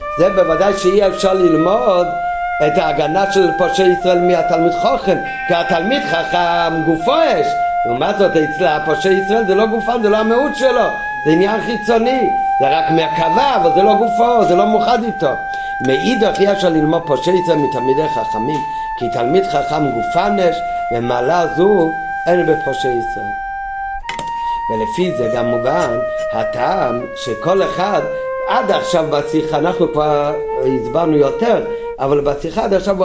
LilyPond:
\new Staff \with { instrumentName = "flute" } { \time 4/4 \tempo 4 = 60 d''4 dis''4 f''4 g''4 | f''4 g''2 f''4 | g''2 gis''2 | g''4 a''8 g''8 f''4 g''4~ |
g''4 a''2 f''4~ | f''4 g''2. | ais''4 dis''2 cis''4 | c''4 ais'4 a'4 ais'4 | }